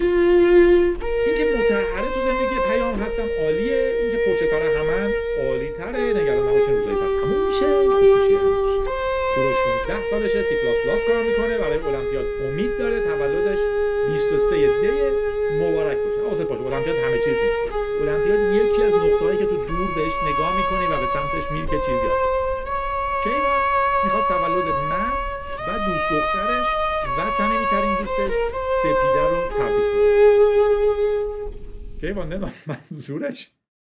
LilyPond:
\new Staff \with { instrumentName = "viola" } { \time 4/4 \tempo 4 = 61 f'4 ais'4 c''4 ais'4~ | ais'2 gis'4 g'4~ | g'4 c''4 ais'2 | gis'1~ |
gis'4 ais'4 gis'2 | cis''2 c''4 cis''4~ | cis''2 dis''4. cis''8~ | cis''8 c''16 ais'16 c''4 gis'2 | }